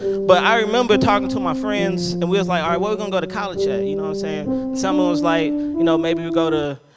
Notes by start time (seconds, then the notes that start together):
0.00 G3
0.91 C4
1.76 F3
2.65 F#3
3.54 G3
4.46 C4
4.86 D4
5.74 E4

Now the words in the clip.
But I remember talking to my friends, and we was like, all right, where we gonna go to college at? You know what I'm saying? And someone was like, you know, maybe we go to